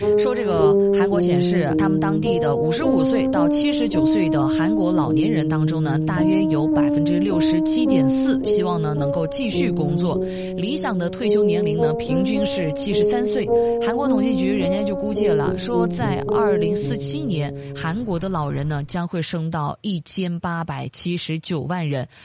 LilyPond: \new Staff \with { instrumentName = "tuba" } { \time 4/4 \tempo 4 = 107 gis4 g4 f4 dis4 | ais4 c'4 d'4 dis'4~ | dis'4 dis2 dis'4 | d'4 dis'4 c'4 gis4 |
cis'4 f4 fis2 | gis4 ais8 c'8 cis'4 gis4 | ais4 c'4 cis'4 gis8 fis8 | f8 cis8 gis4 cis2 | }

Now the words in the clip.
说这个韩国显示，他们当地的五十五岁到七十九岁的韩国老年人当中呢，大约有百分之六十七点四希望呢能够继续工作。理想的退休年龄呢，平均是七十三岁。韩国统计局人家就估计了，说在二零四七年，韩国的老人呢将会升到一千八百七十九万人，